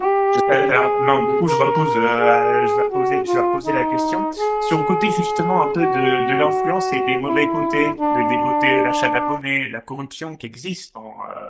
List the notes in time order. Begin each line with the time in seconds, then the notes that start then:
0.00 G4
0.71 G#4
1.45 A#4
2.17 G#4
2.88 F#4
3.24 F4
3.61 D#4
4.35 G#4
5.76 F#4
7.22 E4
7.95 D4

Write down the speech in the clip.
Euh, non, du coup, je repose, euh, je vais reposer, je vais reposer la question sur le côté justement un peu de, de l'influence et des mauvais côtés, de, des côtés l'achat d'abonnés, la corruption qui existe dans,